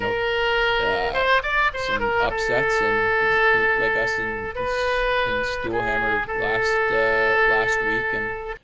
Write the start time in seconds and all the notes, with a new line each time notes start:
0.00 A#4
1.13 C5
1.42 D5
1.73 C5
1.99 A#4
2.30 A4
4.55 B4
5.72 G#4
6.27 A4